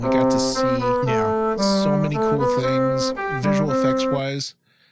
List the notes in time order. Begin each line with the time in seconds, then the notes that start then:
0.02 C3
0.54 C4
0.79 B3
1.05 A3
1.56 G3
2.13 A3
2.38 B3
2.61 C4
3.16 G4
3.42 G3
3.67 C4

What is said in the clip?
we got to see yeah. so many cool things visual effects wise.